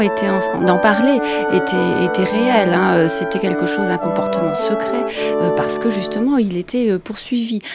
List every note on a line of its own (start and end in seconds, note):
0.00 0.59 A3
0.00 0.57 E4
0.00 0.59 C#5
0.00 0.59 A5
0.59 0.88 B3
0.59 2.88 D4
0.59 1.14 D5
0.59 1.16 G5
0.88 1.15 C#4
1.14 1.43 D4
1.14 1.71 A4
1.14 2.28 F#5
1.46 1.72 C#4
1.71 2.00 B3
1.71 2.85 B4
2.03 2.30 A3
2.28 2.86 G3
2.28 3.42 G5
2.86 3.43 C#4
2.86 3.73 E4
2.86 4.01 A4
3.44 4.01 D4
3.44 3.97 F#5
3.73 4.30 D4
3.97 4.56 G3
3.97 4.58 B4
3.97 5.12 E5
4.32 4.45 C#4
4.45 4.59 B3
4.56 5.13 A3
4.56 5.13 C#4
4.56 4.85 A4
4.85 5.13 G4
5.13 6.28 D3
5.13 6.28 A3
5.13 6.30 F#4
5.13 6.28 D5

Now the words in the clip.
était d'en parler était, réelle. Hein. Euh, c'était quelque chose, un comportement secret, parce que justement il était poursuivi.